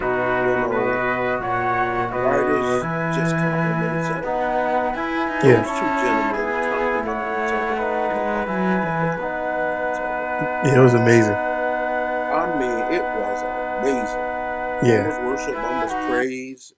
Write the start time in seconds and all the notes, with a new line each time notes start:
0.00 B2 D#4 F#4 B4
0.70 F#4 B4 D#5
1.40 A#2 C#5 F#5
2.11 B2 B4 D#5
2.81 E3 E4 G#5
4.23 B3 D#4 F#5
4.94 E4 G#5
5.28 D#4
5.64 C#4 C#5 A5
6.32 B3 G#4 G#5
7.04 A3 C#5 F#5
7.77 D#4 B4
8.12 G#3
8.46 F#3 E4 G#5
8.83 E3
9.16 B3 D#4 F#5
15.53 E4 G#5
15.88 D#4 F#4 F#5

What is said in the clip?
you know, writers just compliment each other. Those Yeah. two gentlemen complimented each other like nobody's ever complimented each other. yeah, it was amazing. I mean, it was amazing. Yeah. One was worship, one was praise.